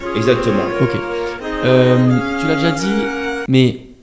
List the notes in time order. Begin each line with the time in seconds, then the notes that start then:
0.00 C#4 F4 G#4 C#5
0.33 C4
0.71 A#3 A#4
1.39 C4 D#4 G#4 D#5
2.09 C#4 F5
2.78 A#3 A#4 F#5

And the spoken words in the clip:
Exactement. Ok. Euh, tu l'as déjà dit, mais